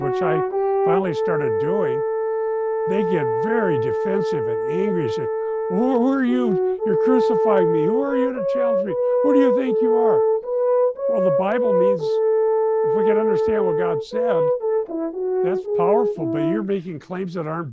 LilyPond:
\new Staff \with { instrumentName = "horn" } { \time 4/4 \tempo 4 = 115 fis'4 g'4 a'2~ | a'1~ | a'1 | fis'4 a'2~ a'8 b'8 |
cis''4 b'4. a'4. | b'4 cis''4 b'4 a'4~ | a'2. b'4 | a'8 e'8 fis'4 gis'4 e'4 | }